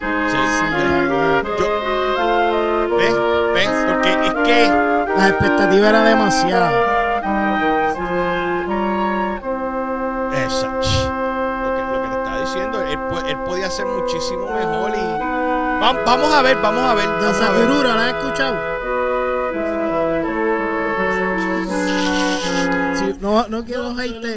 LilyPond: <<
  \new Staff \with { instrumentName = "flute" } { \time 4/4 \tempo 4 = 83 c''4 f''4 dis''4 f''8 dis''8 | d''4 dis''4 f''4 g''4 | gis''8 g''8 f''4 g''4 gis''4 | ais''4 g''2.~ |
g''1 | fis''2 e''2~ | e''2 dis''4 e''4 | cis''2 b'2 | }
  \new Staff \with { instrumentName = "oboe" } { \time 4/4 gis'4. ais'8 c''2 | ais'4 gis'8 g'8 f'4 ais'4 | c''4 d''4 dis''4 c''4 | cis''4 c''2.~ |
c''1~ | c''4 b'2.~ | b'1 | a'2 gis'8 fis'8 gis'4 | }
  \new Staff \with { instrumentName = "clarinet" } { \time 4/4 dis'4 f'8 g'8 gis'8 fis'8 f'4~ | f'4 dis'4 ais'8 gis'8 g'8 f'8 | dis'4 ais'4 dis'4 f'4~ | f'4 e'2.~ |
e'1~ | e'4 dis'4 gis'2~ | gis'2 fis'4 e'4~ | e'4 fis'8 e'8 d'4 cis'4 | }
  \new Staff \with { instrumentName = "bassoon" } { \time 4/4 gis4 cis'4 gis4 a4 | ais4 c'4 d'4 dis'8 d'8 | c'4 ais8 gis8 g8 dis8 f4 | g4 c'2.~ |
c'2. b4 | a4 b4 e2~ | e2 b4 gis8 e8 | a8 gis8 fis2 f4 | }
>>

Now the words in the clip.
Seis, ¿ves? yeah, yeah. Yo- ¿Ves? ¿Ves? Porque es que Las expectativas eran demasiado. I, I don't even listen to reggaeton, pero I know that he can do better than that. Esa, ch, lo que, lo que te estaba diciendo, él, él podía hacer muchísimo mejor y vam- vamos a ver, vamos a ver, vamos Danza a ver. Kurura, ¿la has escuchado? Yo no sé nada de nada, pero lo que sé que... Si, no, no quiero no, no, hate.